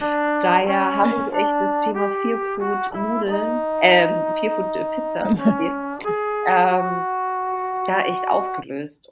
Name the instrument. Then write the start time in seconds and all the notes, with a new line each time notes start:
trombone
0.00 D4
0.66 C#4
1.32 D4
1.94 G4
2.59 F#4
2.93 E4
3.29 D#4
5.37 C#4
6.04 G#4
6.69 F#4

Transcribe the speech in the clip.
Daher habe ich echt das Thema Fearfood Nudeln, ähm, Fearfood Pizza, sorry, ähm, da echt aufgelöst.